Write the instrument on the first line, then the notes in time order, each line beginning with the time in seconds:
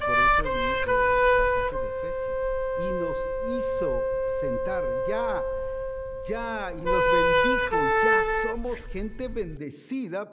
oboe
0.00 D5
0.44 C5
0.86 B4
1.71 C5
6.85 B4
7.71 A4